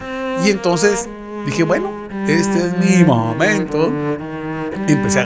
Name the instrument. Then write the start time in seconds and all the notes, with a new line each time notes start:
cello
0.00 C4
0.54 A#3
1.04 G#3
2.10 G3
2.61 F3
3.13 D#3
3.68 D3
4.19 D#3
4.75 G3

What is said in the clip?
Y entonces dije, bueno, este es mi momento. Empecé a